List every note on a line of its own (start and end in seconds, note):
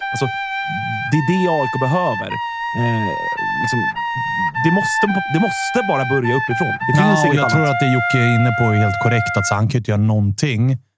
0.00 1.12 G5
1.12 2.25 A5
2.29 3.37 A#5
3.37 3.93 A5
3.95 4.52 A#5
4.54 5.07 A5
5.07 6.20 G5
6.23 6.49 A5
6.49 6.78 G5
6.79 7.36 A5
7.36 9.62 F5